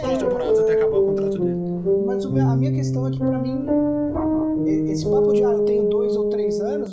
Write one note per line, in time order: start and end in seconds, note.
0.02 0.23 C4
0.23 0.46 B3
0.46 0.92 A3
0.93 1.38 G3
1.38 1.83 F3
1.83 2.29 G3
2.29 3.20 C3
3.20 3.66 C4
3.67 4.13 D4
4.14 4.56 D#4
4.56 5.01 D#3
5.03 6.86 G#3